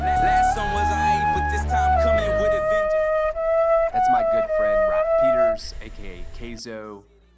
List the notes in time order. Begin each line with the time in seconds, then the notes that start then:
0.00 F#5
0.51 G#5
1.67 F#5
1.96 E5
2.20 D#5
3.33 E5
3.91 F#5
4.18 E5
4.47 D#5
5.03 E5